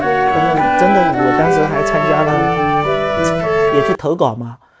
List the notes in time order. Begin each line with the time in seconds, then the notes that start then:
0.00 A#3 F#4 C#5 F#5
0.29 E4
0.56 B3 D4 B4 G5
0.87 C#4 E4
1.12 D4 F#4 A4 F#5
1.42 G3 G4 B4
1.71 A4 C#5 E5
2.00 F#3
2.26 E3 D5 F#5
2.56 D3 G5
2.83 G3 B4 E5
3.16 E3
3.40 A3 A4 C#5
3.68 G4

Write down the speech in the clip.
但是真的，我当时还参加了，也去投稿嘛。